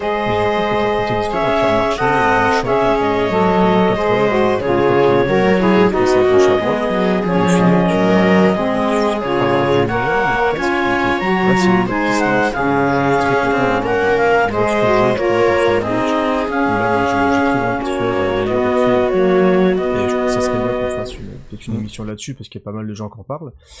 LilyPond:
<<
  \new Staff \with { instrumentName = "clarinet" } { \time 4/4 \tempo 4 = 91 dis''2 e''4 fis''4 | e''8 dis''2~ dis''8 cis''4~ | cis''4 dis''2 cis''8 dis''8~ | dis''2 cis''4 fis''4 |
gis''4 ais''4 gis''8 fis''8 f''4~ | f''4 fis''8 f''8 dis''4 cis''4 | dis''4 f''2 cis''4 | dis''4 cis''4 dis''2 | }
  \new Staff \with { instrumentName = "viola" } { \time 4/4 c''2 cis''4 dis''4 | cis''2 c''4 gis'4 | ais'8 gis'8 fis'4 gis'2 | ais'4 gis'2 cis''4~ |
cis''2 c''4 gis'4~ | gis'4 ais'4 c''4 ais'4 | gis'2. fis'4~ | fis'1 | }
  \new Staff \with { instrumentName = "saxophone" } { \time 4/4 gis'2. a'4 | gis'4 a'4 gis'8 fis'8 f'4 | fis'8 e'8 dis'8 cis'8 b4 cis'4~ | cis'4 c'4 f'4 ais'4 |
f'4 fis'8 f'8 dis'4 cis'4~ | cis'2 gis'8 fis'8 f'4 | dis'4 cis'2. | b4 ais4 b2 | }
  \new Staff \with { instrumentName = "cello" } { \time 4/4 gis2 cis'4 c'4 | cis'4 fis4 gis4 cis4 | fis4 b8 ais8 gis8 fis8 f4 | fis4 gis4 cis4 ais4 |
cis'4 fis4 gis4 cis4 | cis'8 c'8 ais4 gis4 ais4 | c'4 cis'2 ais4 | b4 fis4 b2 | }
>>